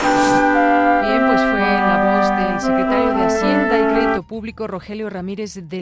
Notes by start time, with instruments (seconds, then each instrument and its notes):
0.00 bassoon B3, clarinet D4, oboe G4, flute G5
0.54 flute F5
1.02 clarinet C4, bassoon C4, flute E5
1.57 bassoon G3, clarinet B3, flute D5
2.60 clarinet C4, bassoon C4, flute E5
2.86 bassoon B3
3.12 bassoon A3, oboe A4
3.39 bassoon G3, clarinet D4
3.65 bassoon A3, clarinet C#4
3.93 oboe G4